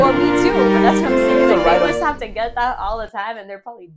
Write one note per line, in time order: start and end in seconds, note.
0.00 0.51 A#2
0.00 0.53 D4
0.00 0.53 F4
0.00 1.06 A#4
0.52 1.03 G3
0.52 1.04 D#4
0.52 1.03 G4
1.03 1.56 A3
1.03 1.55 C4
1.03 2.06 F4
1.03 1.55 C5
1.55 2.06 A#3
1.55 2.09 A#3
1.55 2.06 D5